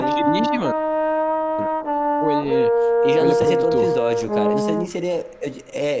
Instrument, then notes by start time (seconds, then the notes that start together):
trombone
0.00 D4
0.63 D#4
1.84 D4
2.46 A#3
4.26 G#3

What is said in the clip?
ele dirige, mano? Ou ele... E já Ou não é sei se é todo episódio, cara. Eu não sei nem se ele é.